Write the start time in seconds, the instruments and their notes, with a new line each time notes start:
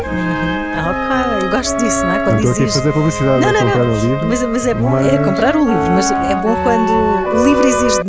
0.00 bassoon G#3, clarinet D#4, oboe C5, flute G#5
0.81 bassoon C4, clarinet G#4, oboe D#5
1.61 bassoon C#4, oboe C#5, flute E5
2.43 bassoon G#3, oboe C5, flute D#5
4.82 bassoon C#4, oboe C#5, flute E5
5.62 bassoon A3, clarinet C#4, flute F#5
6.03 bassoon G#3
6.43 bassoon F#3, clarinet F#4, flute A5
7.23 bassoon B3, oboe B4, flute D5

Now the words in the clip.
fixe. Uhum. Ah, ok, eu gosto disso, não é? Quando não estou aqui a fazer publicidade não, a comprar o livro. Mas, mas é bom, é mas... é comprar o livro, mas é bom quando o livro exige de